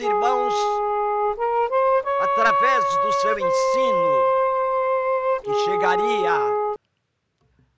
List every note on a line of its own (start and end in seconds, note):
0.00 1.35 G#4
1.36 1.69 A#4
1.69 2.03 C5
2.03 3.38 C#5
3.39 5.41 C5
5.43 6.76 G#4